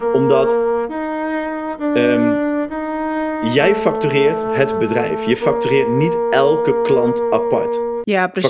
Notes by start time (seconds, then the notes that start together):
0.00 A#3
0.88 D#4
1.79 D4
2.69 D#4
3.57 A3
5.39 A#3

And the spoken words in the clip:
Omdat ehm, jij factureert het bedrijf. Je factureert niet elke klant apart. Ja, precies.